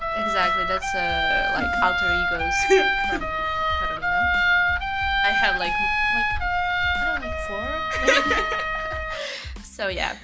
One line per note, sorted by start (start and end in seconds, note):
0.00 0.80 E5
0.80 1.59 G5
1.59 2.38 F5
2.38 3.18 G5
3.20 4.00 D#5
4.01 4.80 F5
4.80 5.60 G5
5.60 6.40 G#5
6.40 7.20 F5
7.21 9.18 D#5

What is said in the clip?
exactly that's uh, like alter egos from carolina i have like like i don't know like four maybe so yeah